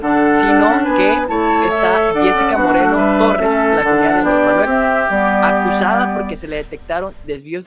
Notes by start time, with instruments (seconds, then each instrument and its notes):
0.00 bassoon D3, clarinet D4, oboe A4, flute F#5
0.46 bassoon D4
0.67 bassoon C#4
0.83 bassoon B3, oboe B4, flute G#5
1.27 bassoon A3, clarinet E4, oboe C#5, flute A5
1.70 clarinet A4, flute E5
2.12 bassoon D4, oboe D5, flute F#5
2.34 bassoon C#4
2.54 bassoon B3, clarinet D4, oboe F#4
2.78 bassoon A3
2.93 bassoon G3, oboe B4, flute E5
3.36 bassoon A3, clarinet C#4, oboe A4
3.82 bassoon D3, clarinet D4, flute F#5
4.22 bassoon B3, oboe G4, flute D5
4.64 bassoon C4, clarinet C4, flute E5
5.10 bassoon G3, clarinet B3, flute D5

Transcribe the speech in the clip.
sino que está Jessica Moreno Torres, la cuñada de Andrés Manuel, acusada porque se le detectaron desvíos